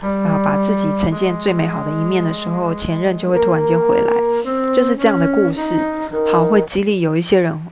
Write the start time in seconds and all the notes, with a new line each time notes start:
0.02 G3
1.10 G#3
3.33 A#3
4.43 C4
4.96 C#4
5.56 D#4
6.11 D#3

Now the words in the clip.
啊，把自己呈现最美好的一面的时候，前任就会突然间回来，就是这样的故事。好，会激励有一些人